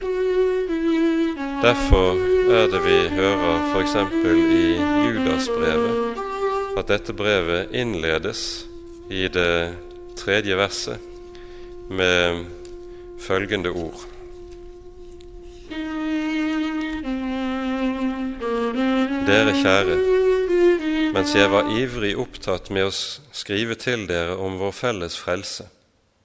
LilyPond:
\new Staff \with { instrumentName = "viola" } { \time 4/4 \tempo 4 = 88 fis'4 e'4 cis'4 fis'4 | g'8 d'4. e'4 d'8 c'8 | ais4 g'4 f'2~ | f'1~ |
f'1~ | f'2. dis'4~ | dis'4 c'2 ais8 c'8 | cis'4 fis'4 f'8 dis'8 d'4 | }